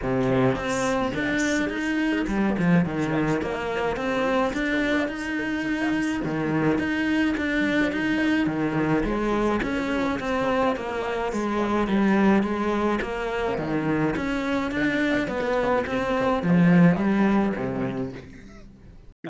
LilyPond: \new Staff \with { instrumentName = "cello" } { \time 4/4 \tempo 4 = 106 c4 c'4 d'4 dis'4 | g8 f8 dis4 ais4 c'4 | d'4 dis'2 dis4 | dis'4 d'4 dis'4 dis4 |
gis4 cis'4 c'4 ais4 | gis4 g4 gis4 ais4 | dis4 cis'4 d'4 b4 | c'4 f4 g4 c4 | }